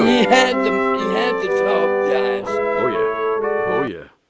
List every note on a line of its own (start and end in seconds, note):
0.00 0.51 G3
0.00 0.50 D4
0.00 0.51 B4
0.00 0.24 G5
0.24 0.48 F5
0.50 0.98 C4
0.50 1.45 C4
0.50 1.00 G4
0.50 0.98 E5
0.98 1.46 F#3
0.98 1.47 A4
0.98 2.44 D5
1.45 2.42 G3
1.45 2.41 B3
1.45 2.42 G4
2.42 2.90 G#3
2.42 3.41 E4
2.42 2.91 B4
2.42 2.92 E5
2.90 3.36 A3
2.90 3.88 A4
2.90 3.41 C#5
3.36 3.60 G#3
3.36 3.88 F#4
3.36 3.88 D5
3.66 3.88 F#3